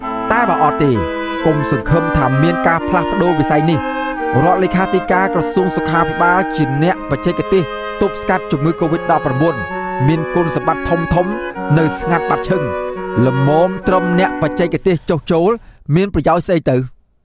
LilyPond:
<<
  \new Staff \with { instrumentName = "flute" } { \time 4/4 \tempo 4 = 130 a'2 b'4 c''4 | d''4 dis''4 ais''4 g''4 | gis''4 g''4 f''2 | g''2. dis''4~ |
dis''2. gis''4~ | gis''4 a''4 gis''2~ | gis''4 fis''2 d''4 | cis''2 b'2 | }
  \new Staff \with { instrumentName = "oboe" } { \time 4/4 e'2 b'4. a'8 | g'2 ais'2 | c''4 g'4 c''4 ais'4~ | ais'2. c''4~ |
c''2. cis''4~ | cis''2 d''4 cis''4~ | cis''8 b'8 ais'4 cis''4 b'4 | ais'2 fis'2 | }
  \new Staff \with { instrumentName = "clarinet" } { \time 4/4 c'2 e'2 | d'4 c'4 f'4 dis'4~ | dis'2. d'4 | dis'1 |
gis'1~ | gis'4 fis'2. | f'4 cis'4 fis'2~ | fis'2 d'2 | }
  \new Staff \with { instrumentName = "bassoon" } { \time 4/4 a,4 a4 gis4 a4 | b4 c'4 d'4 dis'4 | c'4 ais4 gis4 ais4 | dis2. gis4~ |
gis2. f4~ | f4 fis4 b4 cis'4 | cis4 fis4 ais4 b4 | fis2 b,2 | }
>>